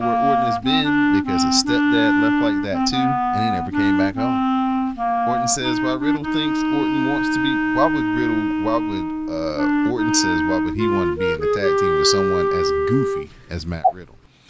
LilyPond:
\new Staff \with { instrumentName = "clarinet" } { \time 4/4 \tempo 4 = 145 ais4. c'8 d'4 c'4 | d'2~ d'8 c'8 b4~ | b4 d'4 c'2 | ais4. dis'4 d'8 dis'4~ |
dis'1~ | dis'2. d'4 | dis'2 f'4 ais'8 gis'8 | g'1 | }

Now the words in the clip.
where Orton has been because his stepdad left like that too, and he never came back home. Orton says why Riddle thinks Orton wants to be. Why would Riddle? Why would uh, Orton says why would he want to be in a tag team with someone as goofy as Matt Riddle?